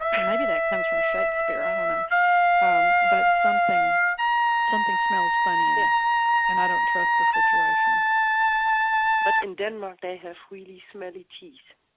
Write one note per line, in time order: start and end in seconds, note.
0.00 2.10 E5
2.10 4.17 F5
4.17 7.33 A#5
7.33 9.43 A5